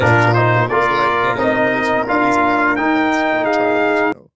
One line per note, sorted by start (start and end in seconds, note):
0.00 0.66 A#2
0.00 0.35 D4
0.00 0.69 F4
0.00 0.33 A#4
0.33 0.69 D#4
0.33 0.68 C5
0.68 1.37 A#3
0.68 1.37 F4
0.68 3.44 A#4
0.68 1.37 D5
1.37 2.06 C4
1.37 2.06 D#4
1.37 2.07 D#5
2.07 2.76 D4
2.07 2.76 F4
2.07 2.76 F5
2.76 4.12 D#4
2.76 3.44 G5
3.44 4.12 G#4
3.44 4.12 F5